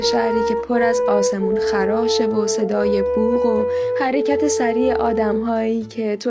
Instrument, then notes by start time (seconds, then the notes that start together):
horn
0.00 A#4
0.69 B4
1.38 A4
2.72 B4
4.11 A4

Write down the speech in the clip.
شهری که پر از آسمون خراشه و صدای بوق و حرکت سریع آدمهایی که تو